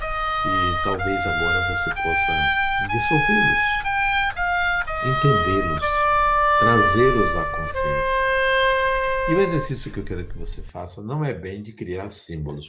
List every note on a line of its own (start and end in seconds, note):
0.00 0.97 D#5
0.98 1.94 F5
1.96 2.88 G5
2.88 3.84 G#5
3.84 4.32 G5
4.35 4.84 F5
4.87 5.81 D#5
5.81 7.74 D5
7.74 9.67 C5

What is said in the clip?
E talvez agora você possa dissolvê-los. entendê-los, trazê-los à consciência. E o exercício que eu quero que você faça não é bem de criar símbolos,